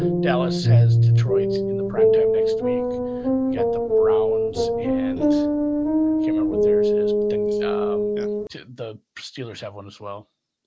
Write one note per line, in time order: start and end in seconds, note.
0.00 0.63 F3
0.63 1.27 A#2
1.27 1.92 G3
1.95 2.60 A3
2.60 3.23 B3
3.23 3.56 C4
3.56 3.88 A#3
3.88 4.53 A3
4.56 4.83 A#3
4.83 5.16 C4
5.19 5.85 D4
5.85 6.50 D#4
6.51 8.47 G#3